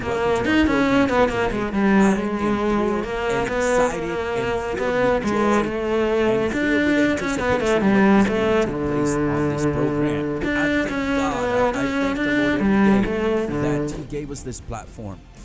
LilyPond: \new Staff \with { instrumentName = "cello" } { \time 4/4 \tempo 4 = 138 ais4 dis'8 cis'4 b8 ais8 gis8 | g4 gis2 ais4 | b4 ais2 b4 | gis4 a2 d'4~ |
d'8 cis'8 b8 a8 g4 a4 | d1 | d'4 cis'4 b4 cis'4 | d'4 g4 a4 d4 | }